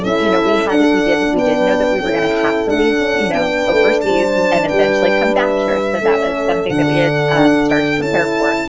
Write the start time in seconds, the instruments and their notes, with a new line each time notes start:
0.00 tuba C#4, horn E4 A4, violin E5
0.69 tuba D4, horn D4, violin F#5
1.34 tuba B3, horn B4, violin G5
1.99 tuba C#4, horn E4 A4
2.68 tuba D4, horn D4, violin F#5
2.99 tuba C#4
3.33 tuba B3, horn B4, violin G5
3.72 tuba A3
4.01 tuba G3, horn C5, violin A5
4.35 tuba F#3
4.65 tuba G3, horn B4, violin G5
5.36 violin E5
6.00 tuba A3, horn C#4 A4
6.65 tuba D3, horn D4, violin F#5
7.36 tuba D4
7.69 violin G5
8.00 tuba C#4, horn E4, violin A5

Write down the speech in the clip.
you know we had it we did we did know that we were going to have to leave you know overseas and eventually come back here. So that was something that we had um, started to prepare for.